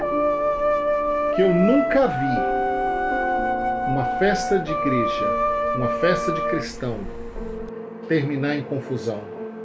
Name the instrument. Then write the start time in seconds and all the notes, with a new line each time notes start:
flute
0.00 D5
1.33 E5
2.02 F#5
4.66 D5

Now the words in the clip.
que eu nunca vi uma festa de igreja, uma festa de cristão, terminar em confusão,